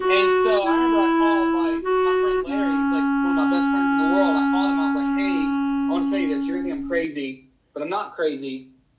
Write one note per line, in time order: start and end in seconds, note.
0.00 0.61 F#4
0.62 1.82 E4
1.82 2.43 F#4
2.45 7.05 C#4